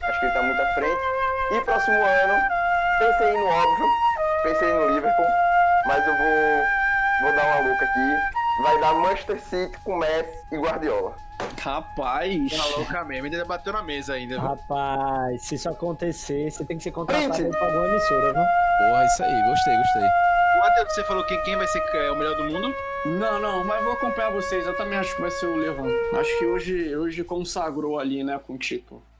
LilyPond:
\new Staff \with { instrumentName = "flute" } { \time 4/4 \tempo 4 = 72 f''4 c''4 g''4 f''4 | ais''4 dis''4 f''4 g''4~ | g''2 ais''4 gis''4~ | gis''1~ |
gis''1~ | gis''4 dis''4 f''4 fis''4 | f''4 dis''2 cis''4~ | cis''2. ais'4 | }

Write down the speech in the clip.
Acho que ele tá muito à frente. E próximo ano, pensei no óbvio, pensei no Liverpool, mas eu vou, vou dar uma louca aqui. Vai dar Manchester City com Messi e Guardiola. Rapaz. Tá louca mesmo, ainda bateu na mesa ainda, viu? Rapaz, se isso acontecer, você tem que ser contratado Print. pra alguma emissora, viu? Porra, isso aí, gostei, gostei. Matheus, você falou que quem vai ser é, o melhor do mundo? Não, não, mas vou acompanhar vocês. Eu também acho que vai ser o Levan. Acho que hoje, hoje consagrou ali, né, com o título.